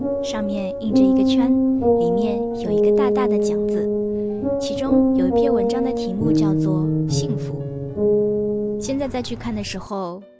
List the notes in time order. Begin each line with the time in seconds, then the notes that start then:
0.00 C#4
0.92 C4
1.81 A#3
2.65 G#3
4.42 C#4
4.89 C4
5.29 A#3
6.20 D#3
7.09 C#3
7.96 G#3